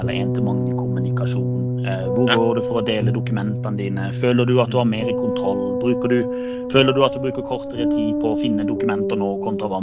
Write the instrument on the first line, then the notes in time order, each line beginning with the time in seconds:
tuba
0.01 B2
2.01 B3
3.00 B2
4.98 B3
6.75 C#4
7.75 D4
8.74 G3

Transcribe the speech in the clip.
eller én-til-mange-kommunikasjon? Eh, hvor går du for å dele dokumentene dine? Føler du at du har mer i kontroll? Du, føler du at du bruker kortere tid på å finne dokumenter nå kontra hva